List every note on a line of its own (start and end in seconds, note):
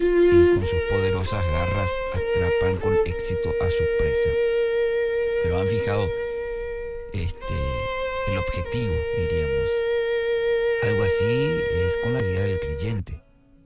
0.00 0.61 F4
0.61 1.23 A#4
1.25 2.15 C5
2.15 2.77 A#4
2.80 3.09 A4
3.09 7.41 A#4
7.41 8.64 C5
8.64 12.97 A#4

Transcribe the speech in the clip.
y con sus poderosas garras atrapan con éxito a su presa pero han fijado este, el objetivo, diríamos. Algo así es con la vida del creyente.